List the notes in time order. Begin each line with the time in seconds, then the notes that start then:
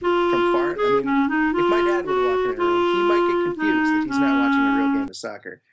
0.01 F4
0.75 G#4
1.03 C#4
1.28 D#4
1.52 F4
2.03 F#4
2.57 F4
3.55 D#4
4.06 C#4